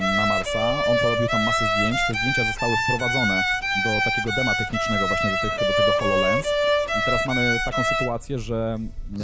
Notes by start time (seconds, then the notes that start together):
0.00 E5
0.45 D5
1.28 E5
1.91 F5
2.13 G5
2.59 A5
2.99 F#5
3.61 G5
4.27 F#5
4.73 E5
5.58 D5
5.99 C#5
6.43 D5
6.87 E5
7.28 F#5
7.71 E5